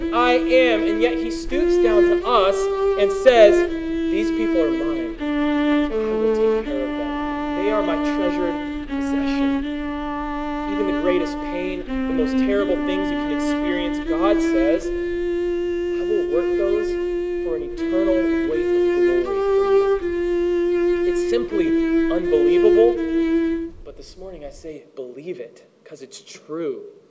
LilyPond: \new Staff \with { instrumentName = "viola" } { \time 4/4 \tempo 4 = 81 e'2 f'4 g'4~ | g'8 f'8 e'2 d'4 | a4 d'2. | cis'4 d'2. |
c'4 d'2 e'4 | f'1 | e'4 f'4 g'4 f'4~ | f'4 e'4 f'4 e'4 | }